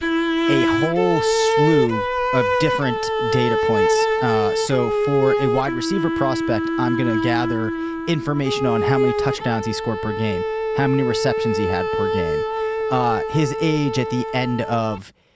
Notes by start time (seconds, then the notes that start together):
0.01 E4
0.95 A4
1.89 B4
2.81 A4
4.70 G#4
5.66 E4
8.43 G#4
9.39 A4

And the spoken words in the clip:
a whole slew of different data points. Uh, so for a wide receiver prospect, I'm going to gather information on how many touchdowns he scored per game, how many receptions he had per game, uh, his age at the end of